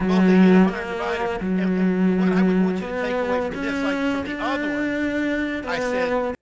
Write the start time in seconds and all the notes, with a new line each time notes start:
0.00 F#3
0.69 A#3
1.40 F#3
2.80 B3
3.54 C#4
4.25 D4
5.63 B3